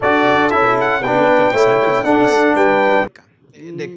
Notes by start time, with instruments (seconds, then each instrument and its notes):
0.00 tuba D4, trombone F#4, horn A4, trumpet D5
0.50 tuba C#4, trombone E4, trumpet E5
0.80 trumpet F#5
1.01 tuba B3, trombone D4, horn B4, trumpet G5
1.52 tuba A3, trombone E4, horn C#5
2.03 tuba D4, trombone D4, horn A4, trumpet F#5
2.54 tuba G3, horn B4, trumpet G5